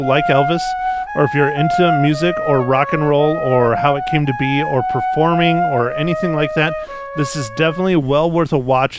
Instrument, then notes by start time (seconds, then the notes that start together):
flute
0.00 F5
0.52 F#5
1.05 G#5
1.56 F5
2.10 D#5
2.59 C#5
3.16 D#5
3.70 F5
3.94 F#5
4.24 G#5
4.76 F#5
5.29 F5
5.82 D#5
6.86 C#5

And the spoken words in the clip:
like Elvis, or if you're into music or rock and roll or how it came to be or performing or anything like that, this is definitely well worth a watch